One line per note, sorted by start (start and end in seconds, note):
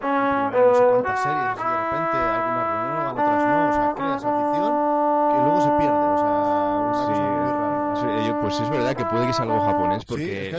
0.01 0.52 C#4
0.52 1.04 B3
1.04 1.56 F#4
1.57 3.15 E4
3.16 3.95 D4
3.97 4.21 C#4
4.21 8.95 D4
8.95 9.46 E4
9.46 9.99 D4